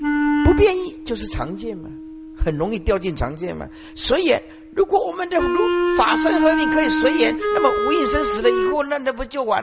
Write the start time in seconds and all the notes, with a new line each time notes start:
0.00 D4
0.64 D#4
5.36 F4
6.05 D#4
7.39 G#4
8.41 F#4